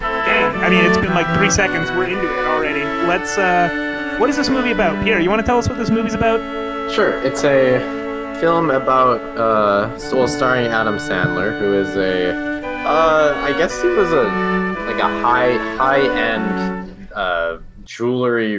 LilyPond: <<
  \new Staff \with { instrumentName = "oboe" } { \time 4/4 \tempo 4 = 114 a'4 d''4 e''4 fis''4 | d''4 e''4 fis''2~ | fis''4 e''2.~ | e''1~ |
e''2. fis''4~ | fis''1 | g''4 fis''4 d''2~ | d''4 cis''4 b'4 a'4 | }
  \new Staff \with { instrumentName = "oboe" } { \time 4/4 e'4 a'4 g'4 fis'4 | b'4 a'2. | b'2 a'2~ | a'1~ |
a'1~ | a'1 | b'4 cis''4 b'4 a'4 | b'4 a'4 fis'2 | }
  \new Staff \with { instrumentName = "cello" } { \time 4/4 c'8 b8 a4 b8 cis'8 d'8 e'8 | fis'4 e'4 d'2~ | d'2 cis'2~ | cis'1~ |
cis'2. d'4~ | d'1~ | d'4 cis'4 fis'2 | e'2 d'4 cis'4 | }
  \new Staff \with { instrumentName = "cello" } { \time 4/4 a8 gis8 fis4 e4 b,4 | b4 cis'4 d'4. cis'8 | b8 a8 g4 a2~ | a1~ |
a2. d4~ | d2. d'4 | b4 ais4 b4 fis4 | gis4 a4 b4 fis4 | }
>>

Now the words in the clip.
dang, I mean, it's been like three seconds. We're into it already. Let's. uh What is this movie about, Pierre? You want to tell us what this movie's about? Sure. It's a film about uh, well, starring Adam Sandler, who is a, uh, I guess he was a like a high high end uh jewelry